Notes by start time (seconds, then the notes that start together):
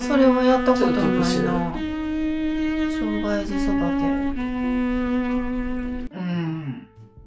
0.00 B3
1.74 D#4
3.49 C#4
4.35 B3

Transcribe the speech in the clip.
それはやったことないな。障害児育て。うん。